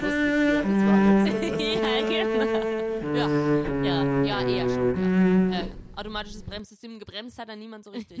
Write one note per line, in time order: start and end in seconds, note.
0.00 0.63 D4
0.63 1.27 G3
1.29 3.01 A3
3.01 3.65 D3
3.67 4.31 C#3
4.31 4.94 B2
4.94 5.58 F#3